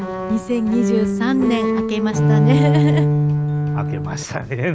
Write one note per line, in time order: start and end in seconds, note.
0.00 0.70 F#3
0.70 1.41 G3
1.44 2.13 A3
2.13 4.23 D3